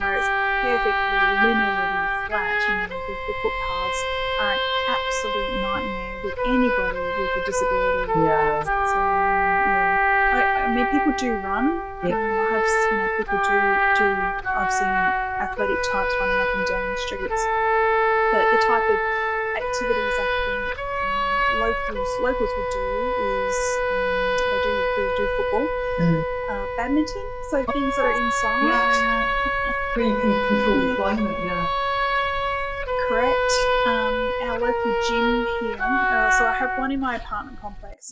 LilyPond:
\new Staff \with { instrumentName = "oboe" } { \time 4/4 \tempo 4 = 52 g'2 gis'8 c''4.~ | c''4. b'8 c''8 b'8 a'8 g'8~ | g'2~ g'8 a'4 g'8~ | g'8 fis'4 b'4. a'4~ |
a'4 b'4 cis''4 b'4~ | b'1 | cis''2 b'4 cis''4~ | cis''8 b'4. ais'4 fis'4 | }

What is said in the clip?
where it's perfectly linearly flat. You know the the footpaths are an absolute nightmare with anybody with a disability. yeah. So um, yeah, I, I mean, people do run. Yeah. Um, I have, you know, people do do. I've seen athletic types running up and down the streets, but the type of activities I think um, locals locals would do is um, they do they do football, Mm. uh, badminton, so things that are inside. Yeah, yeah. Where you can control Yeah. the climate. Yeah. Correct. Um, our local gym here. Uh, so I have one in my apartment complex,